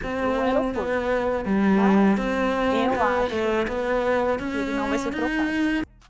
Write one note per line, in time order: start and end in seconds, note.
0.03 0.74 C4
0.74 1.45 B3
1.45 2.17 G3
2.17 2.90 C4
2.95 3.30 B3
3.30 3.67 A3
3.67 4.39 B3
4.39 5.12 C#4
5.12 5.84 D#4